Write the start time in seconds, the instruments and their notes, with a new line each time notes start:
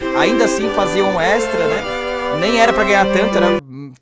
0.00 cello C4, viola E4, violin G4 C5
0.59 cello B3, viola D4, violin D5
1.18 cello A3, viola A4, violin C5 F5
1.79 cello B3, viola G4, violin D5
2.39 cello C4, violin E5
2.71 violin C5
2.99 cello G3, violin D5
3.31 viola F4, violin B4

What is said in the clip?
Ainda assim fazia um extra, né? Mas- Nem era pra ganhar tanto, era